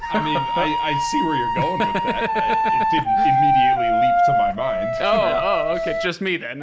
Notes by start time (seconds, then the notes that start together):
0.00 A#5
2.26 A5
3.04 G5
3.76 F5
4.56 E5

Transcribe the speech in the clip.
I mean, I, I see where you're going with that. I, it didn't immediately leap to my mind. Oh, oh, okay. Just me then.